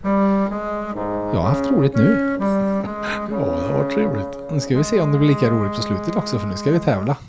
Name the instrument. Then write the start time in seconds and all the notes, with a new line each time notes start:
bassoon
0.03 G3
0.50 G#3
0.94 G#2
1.41 C#3
1.92 C#4
2.38 G3
2.84 G#3
3.29 C#3
4.74 G#3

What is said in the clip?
Jag har haft roligt nu. Ja, det har varit trevligt. Nu ska vi se om det blir lika roligt på slutet också, för nu ska vi tävla.